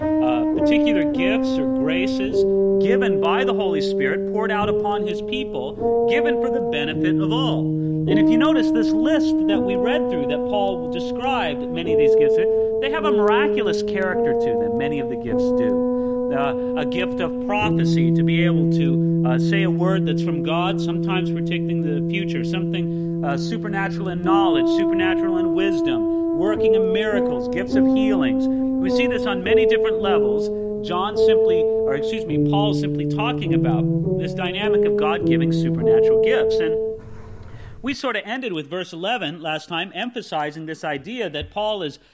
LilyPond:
\new Staff \with { instrumentName = "tuba" } { \time 4/4 \tempo 4 = 52 dis'8 d'8 c'4 g2 | gis4 ais4 dis4 dis'4~ | dis'16 b2 a4 gis8.~ | gis16 ais4 b2 e8.~ |
e1~ | e4 e'2 a8 b8 | c'4 b8 a8 gis4 a4 | d4 e8 fis8 gis8 e8 a4 | }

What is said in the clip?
Uh, particular gifts or graces given by the Holy Spirit, poured out upon his people, given for the benefit of all. And if you notice this list that we read through that Paul described many of these gifts, they have a miraculous character to them. Many of the gifts do. Uh, a gift of prophecy to be able to uh, say a word that's from God, sometimes predicting the future, something uh, supernatural in knowledge, supernatural in wisdom, working in miracles, gifts of healings, we see this on many different levels. John simply, or excuse me, Paul simply talking about this dynamic of God giving supernatural gifts. And we sort of ended with verse 11 last time, emphasizing this idea that Paul is